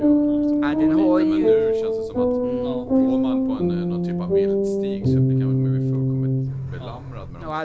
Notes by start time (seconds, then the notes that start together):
0.00 D4
0.71 D#4
1.41 A3
2.14 B3
2.89 C4
3.58 F3
4.28 G3
5.03 C3